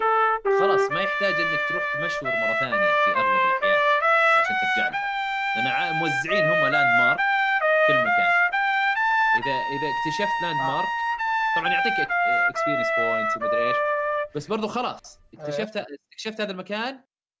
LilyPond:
\new Staff \with { instrumentName = "trumpet" } { \time 4/4 \tempo 4 = 134 a'4 g'4 d''2~ | d''4 e''4 d''4 c''4 | d''4 e''4 fis''4 g''4~ | g''2 dis''4 f''4 |
g''4 dis''4 f''4 g''4 | a''4 ais''2.~ | ais''4 a''4 g''4 f''4 | e''2 d''2 | }